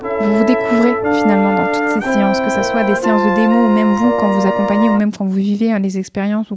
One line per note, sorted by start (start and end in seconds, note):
0.00 1.01 C#4
0.00 1.01 E4
0.00 2.00 A4
0.00 1.03 E5
1.01 2.01 D4
1.01 2.00 F5
2.00 2.54 C4
2.00 3.01 E4
2.00 4.01 C5
2.00 3.00 G5
2.54 3.02 A#3
3.01 5.00 F4
3.01 4.02 F4
3.01 3.49 A5
3.49 4.99 A#5
4.01 5.00 A#3
4.01 5.00 D5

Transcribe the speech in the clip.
vous vous découvrez finalement dans toutes ces séances, que ce soit des séances de démo ou même vous quand vous accompagnez ou même quand vous vivez hein, les expériences ou